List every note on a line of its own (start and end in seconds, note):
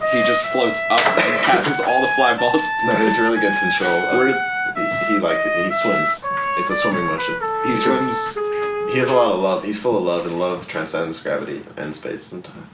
0.00 0.42 D#5
0.42 1.62 E5
1.66 1.87 F#5
1.87 2.35 G#5
2.37 3.33 A5
3.34 3.81 G#5
3.81 4.74 F#5
4.74 5.22 E5
5.27 5.69 D#5
5.69 6.17 E5
6.22 6.69 C#5
6.69 6.92 D5
6.92 7.16 C#5
7.17 7.40 B4
7.40 8.35 A4
8.35 9.31 G#4